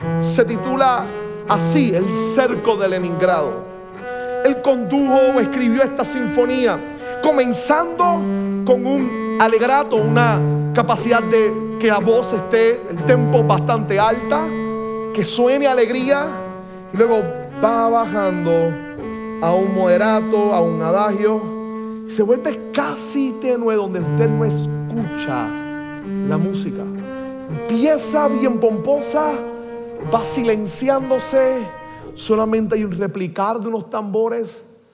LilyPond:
\new Staff \with { instrumentName = "double bass" } { \time 4/4 \tempo 4 = 60 e8 fis8 gis8 e8 a8 gis8 fis4 | b4 cis'4 d'4 b4 | g4 a4 d4 a4 | fis4 d4 a2 |
fis4 b8 cis'8 d'4 a4~ | a1 | d4 d'4 g4 c'8 ais8 | a4 ais4 dis4 dis'4 | }